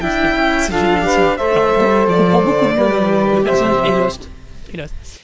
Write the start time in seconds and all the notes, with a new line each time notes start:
0.00 D4 E4 E5 G5
0.35 C#4
0.69 D4 F4 A4 F5
1.01 G4 B4
1.37 A3 A4 C5 E5
1.75 G3
2.07 F3 D5
2.42 D3
2.75 G3 G4 B4
3.44 C3 C5 E5